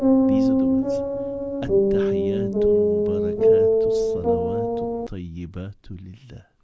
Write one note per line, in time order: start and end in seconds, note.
0.00 0.81 C4
0.81 1.66 C#4
1.68 2.52 G3
2.53 3.37 G#3
3.38 4.23 A3
4.23 5.07 A#3